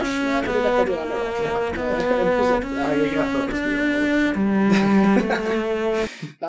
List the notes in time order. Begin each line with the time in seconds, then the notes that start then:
0.00 C#4
0.46 B3
0.87 A#3
1.75 B3
2.62 C#4
3.51 D4
4.34 G3
5.20 A3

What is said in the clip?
hasj, men jeg er veldig letta fordi det er nølehasj. Ja. Eh, Eller noe sånt. Ja. Jeg er greit at jeg skulle gjøre arveløs. jeg. Det